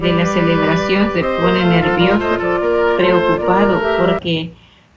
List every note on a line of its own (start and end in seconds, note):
0.00 1.19 G3
0.00 1.58 G4
0.00 1.22 B4
0.00 1.21 D5
1.19 1.39 C4
1.19 1.81 C5
1.19 1.59 D#5
1.40 1.60 A#3
1.59 1.81 A3
1.59 3.81 F4
1.59 2.19 F5
1.81 1.98 F3
1.81 1.98 A4
1.98 2.18 G3
1.98 2.18 A#4
2.19 2.39 A3
2.19 2.38 C5
2.19 2.40 D#5
2.38 2.60 F3
2.38 2.58 A4
2.38 2.99 D5
2.60 3.00 A#3
2.60 3.00 A#4
2.99 3.39 A3
2.99 3.37 C5
2.99 3.40 C5
3.37 3.69 A#3
3.37 4.19 A#4
3.37 3.77 D5
3.69 3.99 A3
3.81 4.19 G4
3.81 4.19 E5
4.01 4.19 G3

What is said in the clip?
de la celebración se pone nervioso, preocupado, porque